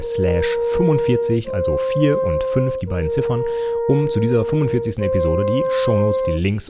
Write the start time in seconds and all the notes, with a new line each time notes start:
0.00 A#4
1.44 C5
2.86 A#4
4.97 C5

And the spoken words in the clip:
slash 45, also 4 und 5, die beiden Ziffern, um zu dieser 45. Episode die Shownotes, die Links